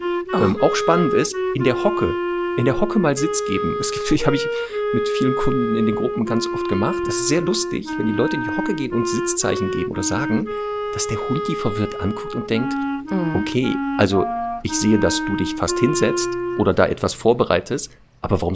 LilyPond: \new Staff \with { instrumentName = "clarinet" } { \time 4/4 \tempo 4 = 115 f'8 fis'8 gis'4. fis'8 f'4~ | f'2 gis'2 | ais'4 gis'2. | f'2. dis'4~ |
dis'4 f'4 fis'4 dis'4 | gis'1 | cis'4 dis'4 cis'4 ais4 | dis'2 f'2 | }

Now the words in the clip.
Oh. Ähm, auch spannend ist, in der Hocke, in der Hocke mal Sitz geben. Es gibt, habe ich mit vielen Kunden in den Gruppen ganz oft gemacht. Das ist sehr lustig, wenn die Leute in die Hocke gehen und Sitzzeichen geben oder sagen, dass der Hund die verwirrt anguckt und denkt, Mhm. Okay, also ich sehe, dass du dich fast hinsetzt oder da etwas vorbereitest, aber warum